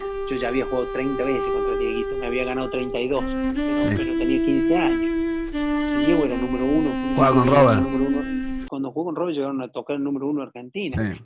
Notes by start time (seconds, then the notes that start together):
0.00 G4
3.17 C4
3.55 D4
3.95 E4
5.52 D4
6.29 C4